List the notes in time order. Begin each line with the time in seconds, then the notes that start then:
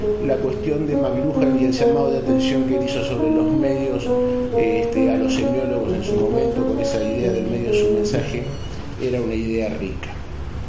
0.00 G#3
0.91 C#4
1.34 C4
1.78 A#3
2.25 C4
2.70 C#4
3.18 D#4
3.59 C#4
4.05 B3
4.52 A#3
4.94 C4
5.40 C#4
5.87 F#3
6.06 G#3
6.31 A#3
6.55 C4
6.75 C#4
7.21 F#3
7.65 G#3
8.12 C#3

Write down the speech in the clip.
la cuestión de McLuhan y el llamado de atención que él hizo sobre los medios este, a los semiólogos en su momento con esa idea del medio de su mensaje era una idea rica.